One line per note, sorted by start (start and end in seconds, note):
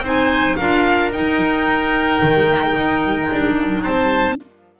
0.00 0.54 C4
0.00 0.58 D#4
0.00 0.57 C5
0.07 0.56 G#5
0.56 1.12 D4
0.56 1.12 F4
0.56 3.81 A#4
0.56 1.10 F5
1.12 4.35 D#4
1.12 2.21 D#4
1.12 3.83 G5
2.22 2.76 D#3
2.76 3.30 D#4
3.31 3.83 D4
3.82 4.35 C4
3.82 4.35 C5
3.82 4.35 A5